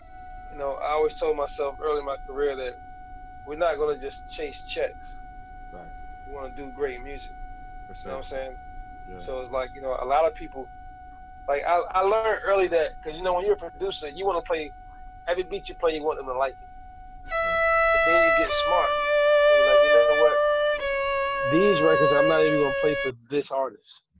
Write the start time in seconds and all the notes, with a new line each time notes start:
0.00 F#5
17.31 E5
18.48 D5
20.79 C#5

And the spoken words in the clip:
you know, I always told myself early in my career that we're not gonna just chase checks. Facts. We wanna do great music. For sure. You know what. I'm saying? Yeah. So it's like, you know, a lot of people, like I, I learned early that, because, you know, when you're a producer, you want to play, every beat you play, you want them to like it. Right. But then you get smart and you're like, you know what? These records, I'm not even going to play for this artist